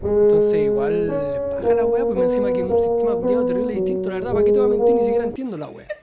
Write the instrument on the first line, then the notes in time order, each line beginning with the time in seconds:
tuba
0.02 G#3
1.08 C#4
1.63 A#3
2.15 B3
2.69 A#3
3.22 B3
3.73 F#3
4.31 G#3
4.78 A#3